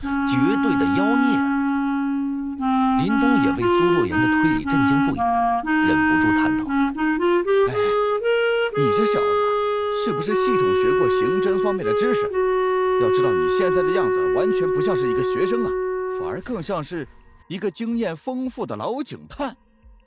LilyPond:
\new Staff \with { instrumentName = "clarinet" } { \time 4/4 \tempo 4 = 117 cis'1~ | cis'4 c'4 cis'4 f'4 | dis'4 cis'4 ais4 dis'4~ | dis'4 cis'8 dis'8 f'8 g'8 gis'4 |
ais'4 gis'2. | fis'2. gis'4 | fis'1~ | fis'1 | }